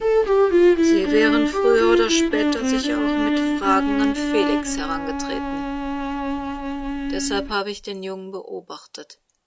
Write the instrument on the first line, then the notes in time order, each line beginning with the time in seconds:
viola
0.00 A4
0.26 G4
0.50 F4
0.76 E4
1.05 D4
1.53 G4
1.79 F4
2.08 E4
2.31 D4
2.59 C4
2.83 D4
3.63 C#4
4.15 D4
4.63 C#4